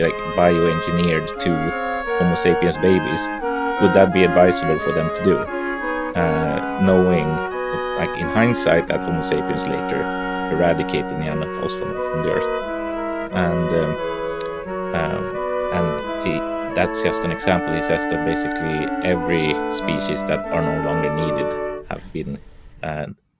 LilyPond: <<
  \new Staff \with { instrumentName = "flute" } { \time 4/4 \tempo 4 = 88 dis''2 f''4 fis''4 | gis''4 fis''4 f''4 dis''4 | cis''4 fis''2 gis''4~ | gis''4 fis''2.~ |
fis''8 cis''4 dis''4 e''4 dis''8~ | dis''8 cis''2 d''4 e''8~ | e''8 cis''4 fis''2~ fis''8~ | fis''4 e''4. d''4. | }
  \new Staff \with { instrumentName = "oboe" } { \time 4/4 c''2 cis''2 | c''4 ais'4 gis'8 cis''4 c''16 ais'16 | gis'4 cis''8 b'4 ais'8 dis''4 | cis''8 gis'8 ais'2.~ |
ais'4. b'4. ais'8 b'8~ | b'4. ais'4 b'4.~ | b'8 a'2.~ a'8 | b'2 a'2 | }
  \new Staff \with { instrumentName = "clarinet" } { \time 4/4 gis'2. ais'4 | dis'4 cis'8 dis'8 f'8. fis'16 gis'4 | f'8 dis'8 cis'4 fis'2 | f'4 cis'2.~ |
cis'8 fis'2 e'4 fis'8~ | fis'8 gis'4 fis'2 e'8~ | e'4. d'2~ d'8~ | d'2 cis'4 fis'4 | }
  \new Staff \with { instrumentName = "bassoon" } { \time 4/4 gis2 cis'8 c'8 ais4 | gis4 ais8 c'8 cis'4 gis4 | cis'8 b8 ais8 gis8 fis4 b4 | cis'4 fis2.~ |
fis4. b8 ais8 gis4 fis8~ | fis8 e4 fis4 b8 a8 gis8~ | gis8 a4 d'2 cis'8 | b8 a8 g4 a4 d4 | }
>>